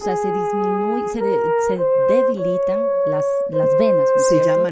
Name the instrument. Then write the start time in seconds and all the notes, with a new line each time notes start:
horn
0.00 G#4
1.18 A#4
1.77 C5
2.36 C#5
3.52 C5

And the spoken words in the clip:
sea, se disminuye, se, de- se debilitan las, las venas, ¿no es se cierto? llama